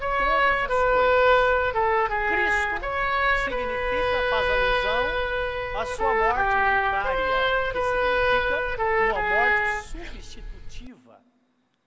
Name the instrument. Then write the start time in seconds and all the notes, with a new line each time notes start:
oboe
0.00 C#5
0.69 B4
1.74 A4
2.09 G#4
2.82 C#5
3.50 B4
5.98 A4
6.35 G4
7.04 C5
7.74 B4
8.78 A4
9.15 G#4